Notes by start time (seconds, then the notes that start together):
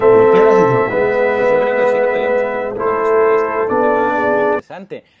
0.00 A3 C4 A4 E5
0.89 G#3 B3 B4
2.75 A3 E4 A4 C5
3.67 B3 D4 D5
4.14 G#4